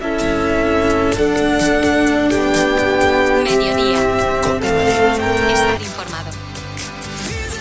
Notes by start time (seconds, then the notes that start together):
0.00 C#4 E4 A4 E5
1.16 D4 F#5
2.29 G4 G5
2.35 B3
3.44 C4 E5
4.59 A3 A4 F5
5.19 A#4 G5